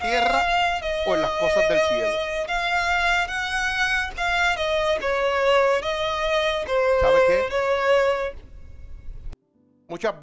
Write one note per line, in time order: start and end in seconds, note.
0.00 0.81 F5
0.81 2.47 D#5
2.47 3.27 F5
3.27 4.11 F#5
4.17 4.56 F5
4.56 4.98 D#5
5.00 5.81 C#5
5.81 6.65 D#5
6.67 7.50 C5
7.50 8.33 C#5